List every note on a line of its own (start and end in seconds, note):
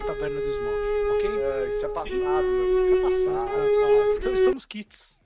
0.00 2.06 G#4
2.09 3.47 F#4
3.47 4.17 G#4
4.22 4.53 F#4